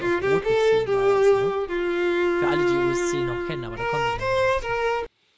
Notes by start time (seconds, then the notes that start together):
0.00 F4
0.21 G4
0.44 A4
0.86 G4
1.67 F4
3.76 A#4
4.19 C5
4.62 A#4